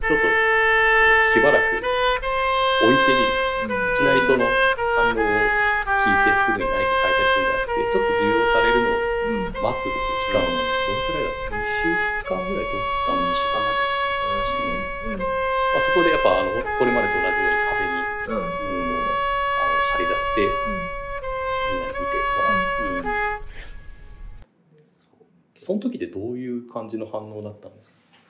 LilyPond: \new Staff \with { instrumentName = "oboe" } { \time 4/4 \tempo 4 = 82 a'2~ a'8 b'8 c''4~ | c''4 b'4 c''8 ais'8 gis'4 | g'4 c''4. ais'4.~ | ais'4 c''2~ c''8. gis'16~ |
gis'8. cis''2.~ cis''16~ | cis''8. c''2 gis'4~ gis'16~ | gis'4 cis''2.~ | cis''4 c''4 cis''4. gis'8 | }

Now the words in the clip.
ちょっとこうしばらく置いてみる。うん。いきなりその反応を聞いてすぐに何か変えたりするんじゃなくてちょっと受容されるのをうん。待つっていう期間をうんどんくらいだ？2週間ぐらい取ったん2です週間ぐらい撮っ てまししたたね。うん。まあ、そこでやっぱあのこれまでと同じように壁にうん。そうですね。こう案を張り出してうん。みんなに見てもらう、うん。うん。その時でどういう感じの反応だったんですか？